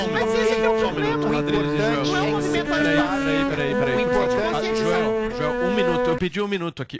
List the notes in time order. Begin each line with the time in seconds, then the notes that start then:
0.00 A3
0.89 D3
2.65 D4
3.06 C#4
3.55 B3
4.42 A3
5.31 B3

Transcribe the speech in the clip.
Só um Mas minuto. esse que é o Só um problema. minuto. O importante Joel, Não é um um movimento minuto. Peraí, peraí, peraí, O- peraí, o importante- Ah, Joel, Joel, um minuto. Eu pedi um minuto aqui.